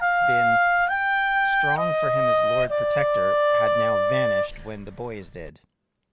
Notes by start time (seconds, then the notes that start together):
0.00 F5
0.88 G5
1.77 D#5
2.69 D5